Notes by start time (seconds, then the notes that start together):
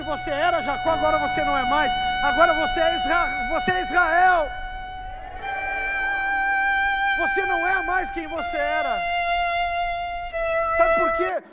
0.00 F#5
5.41 G5
8.37 F5
10.32 E5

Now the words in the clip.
você era Jacó, agora você não é mais. Agora você é, Isra... você é Israel. Você não é mais quem você era. Sabe por quê?